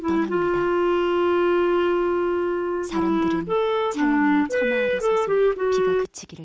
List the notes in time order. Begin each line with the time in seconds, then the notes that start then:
0.00 E4
0.28 F4
2.89 E4
3.46 A4
3.94 D4
4.49 B4
5.00 A4
5.27 G4
5.55 F#4